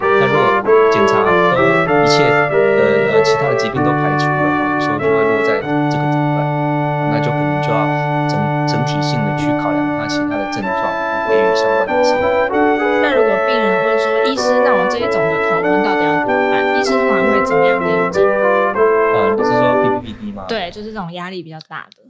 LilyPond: <<
  \new Staff \with { instrumentName = "trumpet" } { \time 4/4 \tempo 4 = 96 d''4 cis''4 d''8 e''8 f''4 | e''2 d''2 | e''4 fis''2.~ | fis''1~ |
fis''8 g''8 a''2 g''4 | fis''4 e''2 d''4 | e''4 fis''4 g''4 e''4 | f''8 e''8 d''4 c''4 d''4 | }
  \new Staff \with { instrumentName = "horn" } { \time 4/4 ais'4 a'4. cis''8 d''4~ | d''4 cis''4 a'2~ | a'1~ | a'1~ |
a'2 cis''4 b'4 | a'8 b'8 cis''2 b'4 | a'2 g'2 | c''8 a'8 b'4 a'4. g'8 | }
  \new Staff \with { instrumentName = "trombone" } { \time 4/4 g'8 f'8 e'4 f'8 g'8 a'4 | ais'4 a'8 g'8 fis'2 | cis'4 d'2.~ | d'1~ |
d'4 e'2 d'8 e'8 | fis'8 gis'8 a'2 fis'4 | e'4 d'2 c'4~ | c'4 g'8 f'8 e'4 d'4 | }
  \new Staff \with { instrumentName = "tuba" } { \time 4/4 g4 a8 g8 f8 e8 d4 | g4 a4 d4 d'4 | a4 d2.~ | d2. d'4~ |
d'4 cis'4 a4 b8 cis'8 | d'4 a2 b4 | cis'4 d'4 b4 c'8 b8 | a8 f8 g4 a4 b4 | }
>>